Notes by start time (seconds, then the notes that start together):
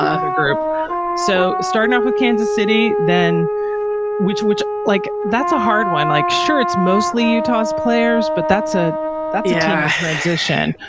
0.00 F#4
0.47 D#4
0.88 F4
1.38 F#4
1.80 G#4
5.36 F4
7.17 D#4